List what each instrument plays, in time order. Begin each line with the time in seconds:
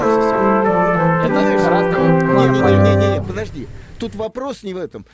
0.00 double bass A3, trumpet E4, saxophone A4, flute C5
0.36 double bass G3
0.63 double bass F3, trumpet A4, flute D5
0.95 double bass E3, flute C5
1.25 double bass G3, saxophone D4, trumpet G4, flute B4
1.61 double bass F3
1.94 double bass E3, saxophone C4, flute C5
2.28 double bass C3
2.58 double bass G2, flute D5